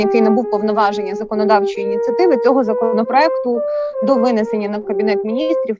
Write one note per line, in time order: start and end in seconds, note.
0.00 0.40 G4
0.40 1.28 G#4
1.33 1.74 G4
1.74 2.62 A#4
2.62 3.04 B4
3.04 3.47 C5
3.53 3.93 D5
3.93 4.37 C5
4.38 4.59 A#4
4.59 4.81 G#4
4.83 5.27 G4
5.27 5.69 C5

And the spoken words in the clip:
який набув повноваження законодавчої ініціативи цього законопроекту до винесення на кабінет міністрів